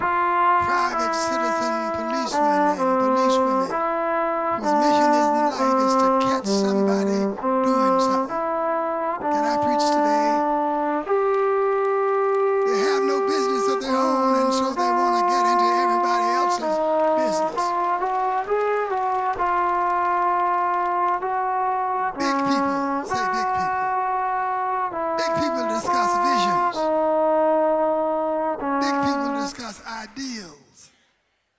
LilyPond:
\new Staff \with { instrumentName = "trombone" } { \time 4/4 \tempo 4 = 65 f'4 e'4. d'8 c'4 | e'4 d'4 c'4 g4 | c'4 e'4 d'2 | g'2. c'4 |
f'2 dis'4 f'8 fis'8 | gis'8 fis'8 f'2 fis'4 | cis'4 fis'2 e'4 | f'4 dis'2 cis'4 | }